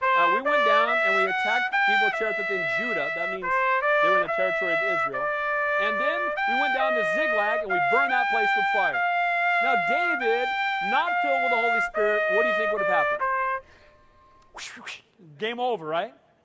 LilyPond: \new Staff \with { instrumentName = "trumpet" } { \time 4/4 \tempo 4 = 141 c''4 d''4 e''4 fis''4 | g''4 e''2. | c''4 d''4 e''2 | d''2. g''4 |
dis''2 f''4 g''4~ | g''4 f''2. | g''2 f''2 | dis''2 d''4 c''4 | }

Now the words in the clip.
Uh, we went down and we attacked people of Cherith in Judah. That means they were in the territory of Israel. And then we went down to Ziklag and we burned that place with fire. Now, David, not filled with the Holy Spirit, what do you think would have happened? Game over, right?